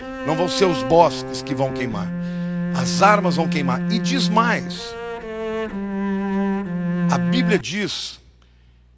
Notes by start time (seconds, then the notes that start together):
0.00 C4
0.95 C3
1.90 F3
4.75 A#3
5.21 A3
5.71 G3
6.65 F3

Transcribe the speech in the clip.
não vão ser os bosques que vão queimar, as armas vão queimar. E diz mais: a Bíblia diz